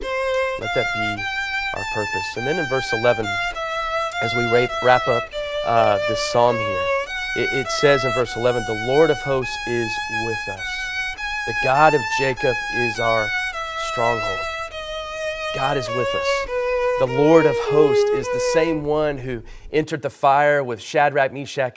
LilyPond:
\new Staff \with { instrumentName = "violin" } { \time 4/4 \tempo 4 = 102 c''4 f''4 g''4 a''4 | g''4. f''8 e''4 f''4 | e''4 d''2 cis''4 | fis''4 e''4 fis''2 |
gis''2 fis''4 gis''4 | a''4 gis''4 fis''4 e''4~ | e''4 dis''2 cis''4 | b'4 ais'4 gis'4 b'4 | }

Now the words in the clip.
Let that be our purpose. And then in verse 11, as we wrap up uh, this psalm here, it, it says in verse 11, The Lord of hosts is with us. The God of Jacob is our stronghold. God is with us. The Lord of hosts is the same one who entered the fire with Shadrach, Meshach,